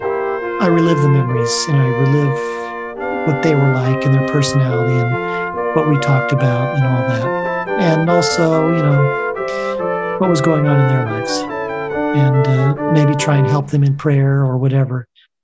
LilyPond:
<<
  \new Staff \with { instrumentName = "trumpet" } { \time 4/4 \tempo 4 = 141 c''2. d''4~ | d''2. f''4~ | f''4 dis''2 f''4~ | f''4 d''4 f''4 g''4~ |
g''4 a''4 g''4 f''4 | e''4 f''4 e''4 d''4 | e''4 fis''4 g''8. b''16 a''8 g''8 | fis''4 e''4 d''4 b'4 | }
  \new Staff \with { instrumentName = "horn" } { \time 4/4 g'4 f'4 a'4 ais'4~ | ais'2. g'4~ | g'2. f'4 | a'4 ais'4 d''2 |
c''2 b'4 c''8 d''8 | c''4. b'8 c''4. b'8 | c''2 b'4 a'4~ | a'4. g'8 a'4 g'4 | }
  \new Staff \with { instrumentName = "trombone" } { \time 4/4 e'4 f'2.~ | f'2. d'4~ | d'4 c'2. | f'1 |
e'4 f'8 e'8 d'4 a'4 | g'4 f'4 g'4 a'4 | g'4 a'4 g'8 fis'8 e'4 | d'4. cis'8 d'2 | }
  \new Staff \with { instrumentName = "tuba" } { \time 4/4 ais4. a8 f4 ais4~ | ais2. b4~ | b4 c'2 a4 | f4 ais2 b4 |
c'4 f4 g4 a8 b8 | c'8 b8 a4 g4 f4 | e4 d4 e'8 d'8 cis'4 | d'4 a4 d4 g4 | }
>>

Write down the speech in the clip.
I relive the memories and I relive what they were like and their personality and what we talked about and all that. And also, you know, what was going on in their lives and uh, maybe try and help them in prayer or whatever.